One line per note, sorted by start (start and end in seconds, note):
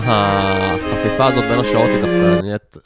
0.00 0.42 D#3
0.00 1.21 D#4
0.00 0.82 A#4
0.00 0.81 G5
0.42 0.79 D#4
0.79 1.20 C4
0.79 2.41 G#4
0.79 1.21 D#5
1.22 1.61 C#4
1.22 1.63 C#4
1.22 1.61 F5
1.61 1.81 G#3
1.61 2.02 D#4
1.61 2.01 C5
1.85 2.04 G3
2.02 2.41 F3
2.02 2.41 F4
2.02 2.41 D5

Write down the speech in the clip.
החפיפה הזאת בין השעות היא דווקא נהיית